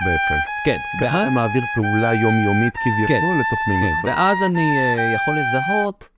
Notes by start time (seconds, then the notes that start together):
0.00 G5
0.46 G#5
1.81 G5
2.74 A5
4.05 A#5
4.54 A5
4.96 G5